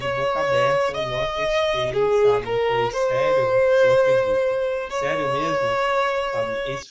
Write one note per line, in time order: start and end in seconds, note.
0.00 0.93 C#5
0.93 1.92 D#5
1.93 2.42 G#4
2.45 2.93 A#4
2.93 4.90 C5
4.90 6.83 C#5